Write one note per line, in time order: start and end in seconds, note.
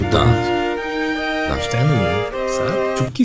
0.00 0.77 D4
0.00 0.78 F4
0.00 1.15 A#4
0.00 0.76 F5
0.76 1.54 D#4
0.76 1.15 D#4
0.76 1.53 G5
1.15 1.92 A#4
1.15 1.53 D#5
1.53 2.32 A#3
1.53 2.31 D5
1.53 2.30 F5
1.92 2.30 G#4
2.30 3.08 C4
2.30 3.07 G4
2.30 3.08 C5
2.30 3.08 D#5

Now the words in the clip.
удобни. Да. Да. Ще, но и сега чупки